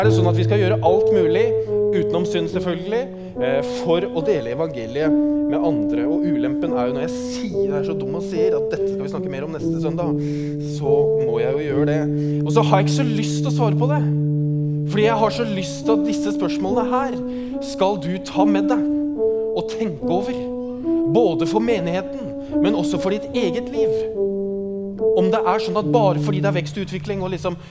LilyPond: \new Staff \with { instrumentName = "tuba" } { \time 4/4 \tempo 4 = 72 a,4 a4 gis4 fis4 | b4 cis'4 d'2 | b4 g4 a8 g8 fis8 e8 | d4 a4 d2~ |
d2 cis'4 d'4 | b4 cis'4 d'4 a4 | b4 e'4 cis'4 d'8 cis'8 | b8 a8 g4 a4 d4 | }